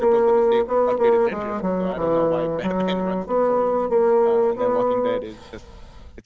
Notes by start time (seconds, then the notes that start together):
0.00 A#3
0.67 B3
0.97 A#3
1.30 G#3
1.61 F#3
1.96 E3
2.62 F#3
3.26 B3
3.89 A#3
4.55 B3